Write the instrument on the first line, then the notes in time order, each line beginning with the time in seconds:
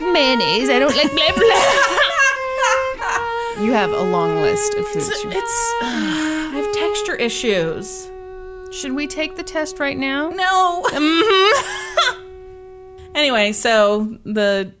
violin
0.00 A#4
0.60 G#4
0.87 C#5
2.35 C5
2.97 A#4
3.55 G#4
5.33 A#4
5.92 D#4
6.54 G#4
7.11 F#4